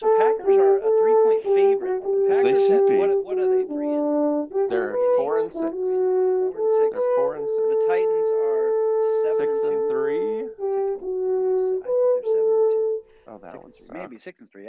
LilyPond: \new Staff \with { instrumentName = "horn" } { \time 4/4 \tempo 4 = 147 a'4 g'4 a'4. g'8~ | g'8 fis'8 g'2. | fis'4 d'2 g'8 fis'8 | b'4 a'8 e'8 fis'2 |
a'4 b'4 a'2~ | a'1~ | a'2 g'4 fis'4~ | fis'4 b'4 a'2 | }